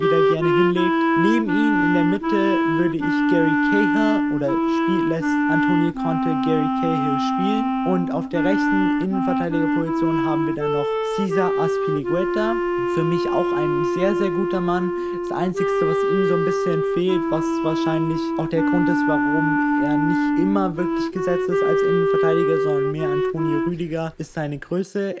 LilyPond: \new Staff \with { instrumentName = "clarinet" } { \time 4/4 \tempo 4 = 81 g'8 f'8 e'4 d'4 e'4 | d'2 e'4 d'4 | c'2.~ c'16 d'8.~ | d'16 c'8 d'8 e'4 a'4 g'8.~ |
g'16 f'2.~ f'8.~ | f'4 g'2 e'4~ | e'4 d'2. | e'8 fis'8 g'2 fis'8 e'8 | }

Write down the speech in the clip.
wieder gerne hinlegt. Neben ihm in der Mitte würde ich Gary Cahill oder spiel, lässt Antonio Conte Gary Cahill spielen. Und auf der rechten Innenverteidigerposition haben wir dann noch Cesar Aspilicueta. Für mich auch ein sehr, sehr guter Mann. Das Einzige, was ihm so ein bisschen fehlt, was wahrscheinlich auch der Grund ist, warum er nicht immer wirklich gesetzt ist als Innenverteidiger, sondern mehr Antonio Rüdiger, ist seine Größe.